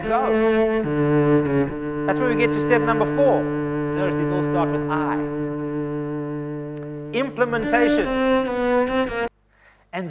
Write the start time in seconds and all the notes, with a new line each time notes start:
0.03 A3
0.84 D3
1.46 C#3
1.69 D3
7.62 D4
8.04 C4
8.45 B3
8.88 C4
9.07 A#3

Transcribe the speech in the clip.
go. That's where we get to step number four. You notice these all start with I. Implementation. And